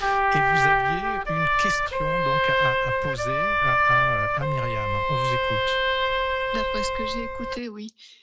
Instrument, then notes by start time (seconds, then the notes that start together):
oboe
0.00 G4
1.25 D5
1.91 C5
3.17 D5
4.41 C5